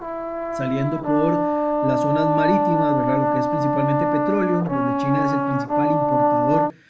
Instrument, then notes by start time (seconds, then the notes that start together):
trombone
0.00 E4
1.03 D4
4.66 C#4
5.68 D4